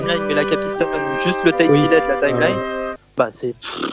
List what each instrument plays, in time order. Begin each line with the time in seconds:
0.00 bassoon G3, clarinet G4, oboe B4, flute D5
0.74 bassoon D#4, oboe C5, flute G5
1.49 bassoon B3, oboe D5, flute F5
2.21 bassoon C4, oboe C5, flute D#5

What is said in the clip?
timeline, mais la Capiston, donc juste le tape Oui. delay de la timeline. Ouais. Bah, c'est.